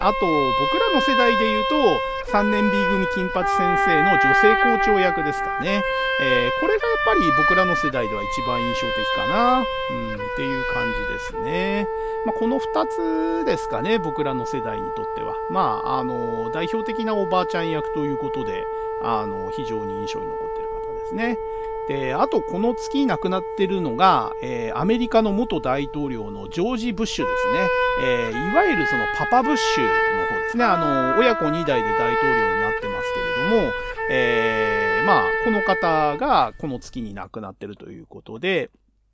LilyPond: \new Staff \with { instrumentName = "oboe" } { \time 4/4 \tempo 4 = 53 c''2 b'4 g'4~ | g'4 c''4 d''4 c''4~ | c''4 b'4 a'2~ | a'1~ |
a'1~ | a'1 | b'4 gis'4 a'4 e'4 | a'4 b'4 a'2 | }